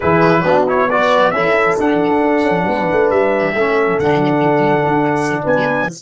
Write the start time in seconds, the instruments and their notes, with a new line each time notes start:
0.00 tuba E3, trombone E4, horn G#4, trumpet B4
0.43 tuba B3, trombone D4, horn F#4
0.67 trombone E4, trumpet C#5
0.90 trombone F#4, horn B4, trumpet D5
1.30 tuba C#4, trombone E4, horn A4, trumpet E5
1.77 trombone D4, tuba D4, trumpet F#5
2.42 tuba C#4
2.64 tuba B3, horn B4
2.91 tuba A3
3.10 tuba G3, trumpet E5
3.54 tuba A3, trombone C#4, horn A4
3.99 tuba D3, trombone D4, trumpet F#5
4.87 tuba D4
5.42 tuba B3, horn B4, trumpet G#5